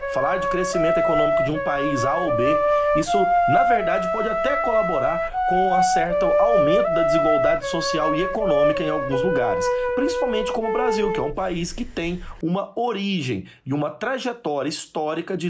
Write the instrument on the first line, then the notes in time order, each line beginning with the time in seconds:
flute
0.00 C#5
0.72 E5
1.53 C#5
2.26 D5
3.06 F5
3.78 E5
5.31 F#5
6.08 D5
6.83 E5
7.61 C#5
8.39 D5
8.72 C#5
9.10 B4
10.61 A4